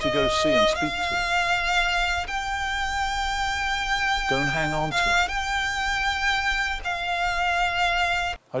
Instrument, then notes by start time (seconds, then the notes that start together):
violin
0.00 D#5
0.75 F5
2.27 G5
4.91 F5
5.28 G5
6.84 F5